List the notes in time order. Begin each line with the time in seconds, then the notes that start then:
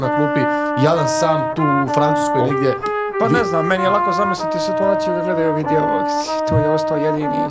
0.02 D4
0.94 D#4
1.57 F4
1.87 D4
2.48 G4
2.82 G#4
3.12 G4
3.75 F4
4.38 D#4
5.64 D4
6.26 D#4
7.20 D4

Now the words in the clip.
na klupi, jadan sam tu u Francuskoj O. negdje. Pa ne znam, meni je lako zamisliti situaciju da gledaju video, tu je ostao jedini,